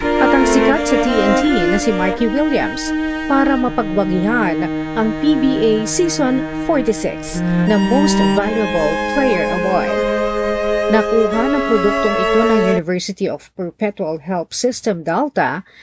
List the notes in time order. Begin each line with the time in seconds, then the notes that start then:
0.00 A#3 D4 F4 A#4
0.38 A3 C4
0.73 A#3 D4 A#4 F5
1.07 C4 D#4
1.46 D4 F4
1.80 A#3 D4
2.17 D#4 G5
3.66 D#3
7.34 F3
7.66 G3 A#5
8.41 G#3 C5 G#5
9.87 G#4 D#5
11.30 C#4 C#5 E5
12.06 A3 A4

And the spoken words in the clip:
at ang sikat sa TNT na si Mikey Williams para mapagwagihan ang PBA Season 46 na Most Valuable Player Award. Nakuha ng produktong ito ng University of Perpetual Help System Delta